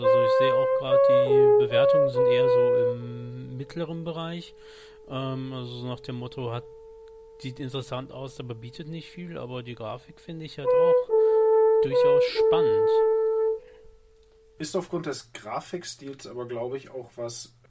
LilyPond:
\new Staff \with { instrumentName = "horn" } { \time 4/4 \tempo 4 = 141 c''2 cis''4 gis'4 | cis''4 b'2 a'4~ | a'1~ | a'1~ |
a'1~ | a'1~ | a'4 b'4 a'2 | b'4 a'2. | }